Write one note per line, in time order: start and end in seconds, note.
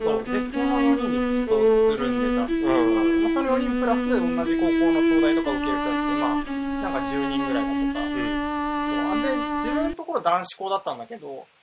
0.00 0.25 A3
0.25 0.50 B3
0.52 0.98 C#4
0.98 1.47 B3
1.47 1.96 A3
1.97 2.47 B3
2.48 3.46 E4
3.46 4.45 B3
4.45 5.44 E4
5.44 6.43 D4
6.46 7.94 C#4
7.94 9.93 D4